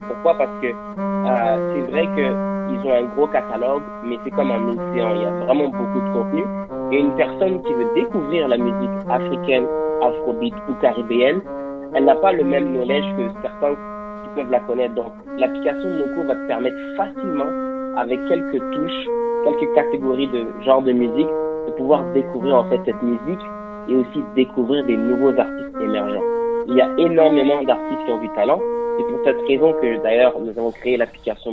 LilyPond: \new Staff \with { instrumentName = "bassoon" } { \time 4/4 \tempo 4 = 63 gis4 g8 f8 g4 gis4~ | gis8 g8 f4 g4 c4 | ais8 gis8 g8 f8 dis4 gis4 | cis8 dis8 f8 g8 gis2 |
cis'2 c'4 cis'8 c'8 | ais4 gis4 dis4 f8 fis8 | gis2 cis'4 c'8 ais8 | c'8 d'8 dis'4 ais4 dis4 | }